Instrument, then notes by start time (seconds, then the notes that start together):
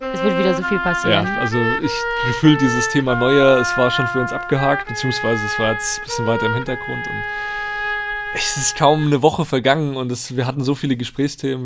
oboe
0.00 C4
0.61 F4
1.22 G4
1.50 A4
1.82 A#4
2.42 A4
3.07 F4
4.54 G4
4.85 G#4
6.08 A#4
6.65 G#4